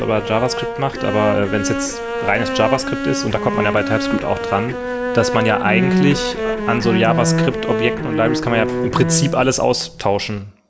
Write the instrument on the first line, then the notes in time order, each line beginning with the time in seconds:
cello
0.00 A#3
0.95 C4
1.46 C#4
1.89 A#3
2.35 C4
2.81 C#4
3.32 G#3
3.77 C#4
4.21 A#3
4.71 B3
5.64 F#3
6.12 B3
6.35 A3
6.58 G#3
6.83 F#3
7.04 E3
7.51 A3
8.00 D#3
8.44 B2
8.91 E3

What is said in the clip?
oder JavaScript macht, aber äh, wenn es jetzt reines JavaScript ist, und da kommt man ja bei TypeScript auch dran, dass man ja eigentlich an so JavaScript-Objekten und Libraries kann man ja im Prinzip alles austauschen,